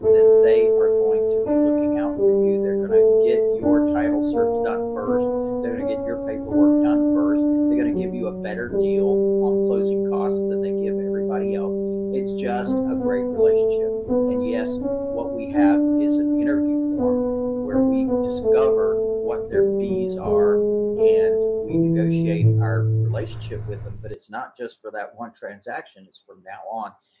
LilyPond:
\new Staff \with { instrumentName = "tuba" } { \time 4/4 \tempo 4 = 83 a2 d'4 g4 | a4 d'4 ais4 b4 | cis'4 d'2 fis4 | g1~ |
g4. c'8 b8 a4 b8~ | b8 cis'4 d'2 b8~ | b8 c'8 b8 a4. g8 fis8 | gis4 a4 e4 a,4 | }